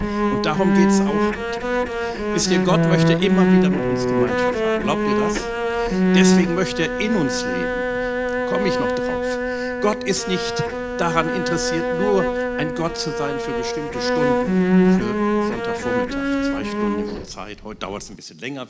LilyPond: \new Staff \with { instrumentName = "cello" } { \time 4/4 \tempo 4 = 112 gis4 g4 gis8 ais8 b8 ais8 | gis8 fis8 e4 fis4 b,4 | b8 a8 gis4 ais4 fis4 | b1~ |
b2. ais4 | b1 | ais2 b4 fis4 | gis4 ais8 b8 cis'4 gis4 | }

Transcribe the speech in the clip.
Und darum geht es auch heute. Wisst ihr, Gott möchte immer wieder mit uns Gemeinschaft haben. Glaubt ihr das? Deswegen möchte er in uns leben. Komme ich noch drauf. Gott ist nicht daran interessiert, nur ein Gott zu sein für bestimmte Stunden, für Sonntagvormittag. Zwei Stunden nehmen wir uns Zeit. Heute dauert es ein bisschen länger.